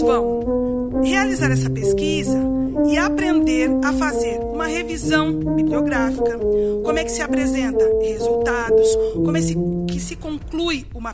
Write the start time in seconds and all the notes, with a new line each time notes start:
0.00 A#3
0.45 B3
0.93 C4
1.37 C3
1.81 G3
2.25 C4
2.75 D4
3.20 D#4
3.65 C4
4.10 A#3
5.02 D#3
5.46 D#4
5.70 D4
5.93 C4
6.17 A#3
6.38 G#3
6.83 A#3
7.27 C4
7.73 A3
8.19 A#3
8.67 A3
9.14 E3
9.54 F3